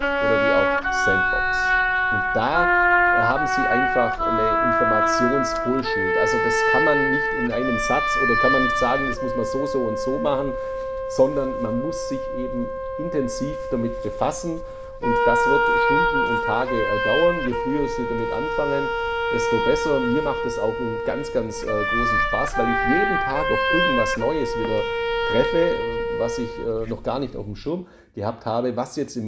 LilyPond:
\new Staff \with { instrumentName = "oboe" } { \time 4/4 \tempo 4 = 72 cis'4 fis'2 f'4 | fis'4 e'2 a'4~ | a'4 d''2 c''4~ | c''1~ |
c''2 ais'2 | c''4 ais'2.~ | ais'2 d''4 g'4 | c''4 ais'2. | }